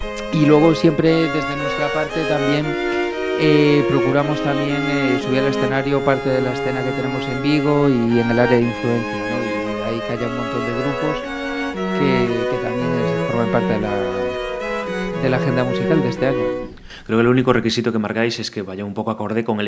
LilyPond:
<<
  \new Staff \with { instrumentName = "violin" } { \time 4/4 \tempo 4 = 115 dis''2 f''4 fis''4 | gis''8 fis''8 f''4 dis''4 cis''4 | dis''4 f''4 dis''4 f''4~ | f''2.~ f''8 g''8~ |
g''8 gis''2 dis''4 e''8~ | e''4. fis''4 e''4 dis''8 | cis''2~ cis''8 dis''4. | e''8 fis''8 cis''2 b'4 | }
  \new Staff \with { instrumentName = "violin" } { \time 4/4 c''2 cis''2 | dis''4 ais'2. | gis'1~ | gis'2.~ gis'8 ais'8~ |
ais'8 c''2. cis''8~ | cis''2~ cis''8 ais'4 b'8~ | b'4. ais'4 b'4.~ | b'2 ais'4 fis'4 | }
  \new Staff \with { instrumentName = "viola" } { \time 4/4 gis'2. ais'4 | gis'4 f'4 fis'4 f'4 | dis'4 cis'4 c'4 cis'4~ | cis'1~ |
cis'8 dis'2 gis'4.~ | gis'4. cis'4 fis'4.~ | fis'8 gis'4 fis'2~ fis'8 | gis'2 fis'8. e'16 dis'4 | }
  \new Staff \with { instrumentName = "cello" } { \time 4/4 gis2 cis'4 c'8 ais8 | c'4 d'4 dis'4 ais4 | c'4 cis'4 gis4 cis4~ | cis2 cis'4. ais8~ |
ais8 gis2. cis'8~ | cis'8 b4 ais4 fis4 b8~ | b8 e4 fis4 b4 ais8 | gis8 fis8 e4 fis4 b,4 | }
>>